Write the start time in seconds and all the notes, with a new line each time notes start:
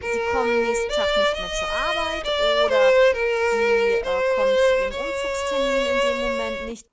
0.01 A#4
0.89 D5
1.34 D#5
2.23 D5
2.68 C5
3.13 A#4
4.03 C5
4.90 C#5